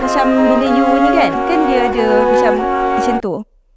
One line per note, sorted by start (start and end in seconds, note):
0.00 0.66 C4
0.00 0.32 F4
0.00 1.28 G#4
0.00 0.64 D#5
0.35 0.64 D#4
0.64 1.91 C#4
0.64 1.31 C#4
0.64 1.28 F5
1.30 1.93 A#3
1.30 3.20 F#4
1.30 1.93 F#5
1.93 2.57 B3
1.93 2.58 B3
1.93 2.56 G#5
2.56 3.20 A#3
2.56 3.20 C#4
2.56 3.20 F#5